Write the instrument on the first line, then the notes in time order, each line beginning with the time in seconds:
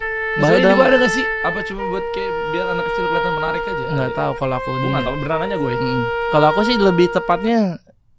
oboe
0.00 A4
1.78 A#4
4.41 C5
5.29 A#4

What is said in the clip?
Maksudnya dalam- indigo ada nggak sih? Apa cuma buat kayak biar anak kecil kelihatan menarik aja? nggak tahu kalau aku. Gue nggak tahu beneran aja gue. Mm. Kalau aku sih lebih tepatnya